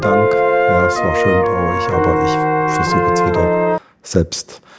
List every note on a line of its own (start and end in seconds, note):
0.00 0.95 A3
0.00 1.92 F4
0.00 0.95 C5
0.00 0.95 F5
0.95 1.90 A#3
0.95 2.86 A#4
0.95 1.42 D#5
1.42 1.90 C#5
1.91 2.84 D#3
1.91 2.87 F#4
1.91 3.78 C5
2.84 3.78 F3
2.84 3.33 F4
2.84 3.78 A4
3.33 3.78 D#4